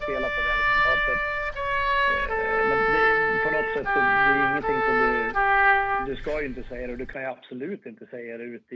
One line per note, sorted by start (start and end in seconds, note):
0.00 1.52 D5
1.55 2.28 C#5
2.28 3.80 A4
3.84 4.60 G4
4.62 5.33 A4
5.33 6.09 G4